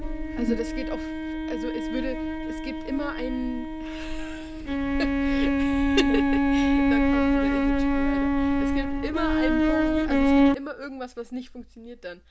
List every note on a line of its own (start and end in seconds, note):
0.00 4.65 D#4
4.65 9.10 C#4
9.14 10.08 D#4
10.08 10.54 C#4